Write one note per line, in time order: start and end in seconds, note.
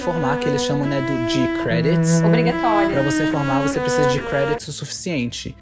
0.00 0.83 B3
0.83 1.67 E4
1.69 2.50 E3
2.50 2.92 E4
2.93 3.33 D#4
3.33 3.74 C#4
3.74 4.16 B3
4.20 4.58 A#3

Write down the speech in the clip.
formar, que eles chamam né, do, de credits. Obrigatória. Pra você formar, você precisa de credits o suficiente.